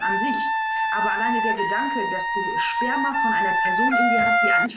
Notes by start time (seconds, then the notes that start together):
0.00 A5
1.57 A#5
3.13 A5
3.91 F5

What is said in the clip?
an sich, aber alleine der Gedanke, dass du Sperma von einer Person in dir hast, die eigentlich